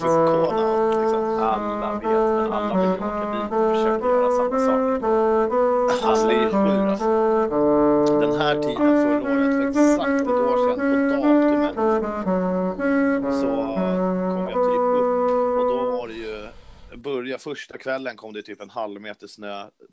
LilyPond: \new Staff \with { instrumentName = "bassoon" } { \time 4/4 \tempo 4 = 120 e4 a2 gis4 | a4 gis8 fis8 gis4 a4 | b4 c'4 a4 b4 | a4 g4 a4 d4~ |
d4. d'4 cis'4 d'8 | cis'8 b4 cis'4 d'4 a8 | gis8 fis4 cis'4 cis4 fis8~ | fis4 b2. | }